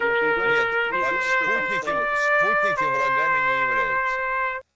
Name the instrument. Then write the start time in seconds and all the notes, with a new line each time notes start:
trumpet
0.00 A#4
0.92 C5
1.85 D5
2.77 C5